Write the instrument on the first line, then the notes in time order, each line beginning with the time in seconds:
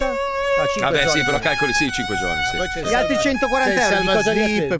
violin
0.00 C#5
0.94 F#5
1.42 G#5
1.87 F#5
2.83 D#5
3.33 G#5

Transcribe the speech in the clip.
140? No, 5 Vabbè, giorni. sì, però calcoli sì, 5 giorni, sì. Poi c'è il Gli altri salva- 140 c'è il euro di cosa spesi?